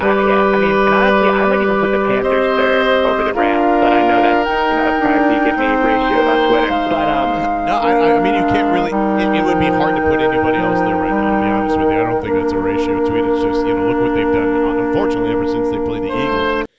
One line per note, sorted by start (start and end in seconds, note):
0.00 2.21 G3
0.00 3.33 G4
0.00 2.22 B4
0.00 2.22 D5
2.21 3.32 C4
2.21 3.34 C5
2.21 3.33 D#5
3.33 4.47 D4
3.33 4.44 F4
3.33 5.57 A#4
3.33 4.44 F5
4.44 7.78 D#4
4.44 4.99 D#4
4.44 6.66 G5
4.99 5.54 D4
5.56 6.12 C4
5.56 7.76 C5
6.12 6.67 A#3
6.67 7.80 G#3
6.67 8.90 F5
7.76 8.33 A#3
7.76 8.88 D4
7.76 16.08 A#4
8.33 8.88 G#3
8.88 9.44 G3
8.88 12.21 D#4
8.88 12.22 G5
9.44 10.00 F3
10.00 10.56 D#3
10.56 11.09 F3
11.09 11.64 G3
11.67 12.22 D#3
12.22 16.11 A#3
12.22 16.66 D4
12.22 16.66 F5
16.08 16.66 A3
16.08 16.64 C5